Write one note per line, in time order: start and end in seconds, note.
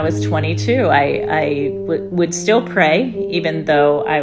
0.00 1.05 G#2
1.06 1.58 G#3
1.58 2.11 G3
2.11 3.13 F3
3.13 3.66 G3
3.69 4.20 A3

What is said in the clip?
was 22. I, I w- would still pray, even though I